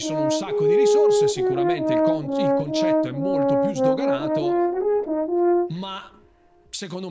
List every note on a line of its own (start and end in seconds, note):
0.00 0.44 D#4
0.47 1.34 G#4
1.36 1.54 F#4
1.54 1.76 F4
1.76 2.20 D#4
2.21 2.65 C#4
2.65 3.09 D#4
3.11 3.74 C#4
3.74 3.95 C4
3.95 4.17 C#4
4.19 4.40 D#4
4.40 4.72 F4
4.72 4.81 F#4
4.81 5.02 G#4
5.06 5.27 D#4
5.27 5.71 F4